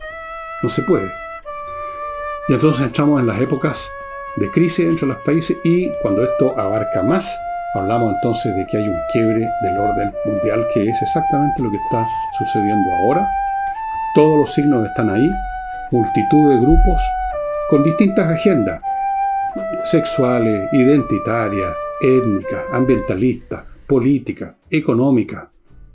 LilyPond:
\new Staff \with { instrumentName = "flute" } { \time 4/4 \tempo 4 = 83 e''2 d''2 | cis''1 | d''4 e''4 f''2 | e''4 f''4 d''4 g''4 |
a''4 g''2 a''4 | fis''2 g''4 fis''4 | d''4 e''4 g''4 e''4~ | e''4 d''2 c''4 | }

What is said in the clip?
No se puede. Y entonces entramos en las épocas de crisis entre los países y cuando esto abarca más, hablamos entonces de que hay un quiebre del orden mundial, que es exactamente lo que está sucediendo ahora. Todos los signos están ahí, multitud de grupos con distintas agendas, sexuales, identitarias, étnicas, ambientalistas, política, económica.